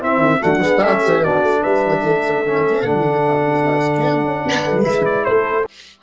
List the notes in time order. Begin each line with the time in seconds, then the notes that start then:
0.00 C4 E4 E5
0.39 A3 D4 F#4 F#5
0.61 B3 G#4
0.82 A3 C#4 A4 E5
1.03 G4
1.22 B3 D4 F#4 D5
1.42 A3
1.61 G3 B4 E5
2.01 A3 A4
2.46 C#4
2.82 D3 D4 F#5
4.04 D4
4.25 C#4
4.46 B3 B4
4.65 A3
4.83 G#3 E4 E5
5.05 D5
5.24 A3 A4 C5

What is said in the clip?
э, дегустация с, с владельцем винодельни или там не знаю с кем. И...